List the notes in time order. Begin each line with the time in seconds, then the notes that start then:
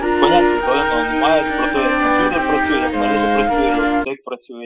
0.00 D4 F4 A#4 A#5
0.59 D#4 G5
1.49 D4
1.73 C4 D4 D5
2.01 B3
2.32 C4 D#4 G4
2.64 A#3
2.92 G#3 C5 F5
3.48 A#3 D4 A#4
3.76 F4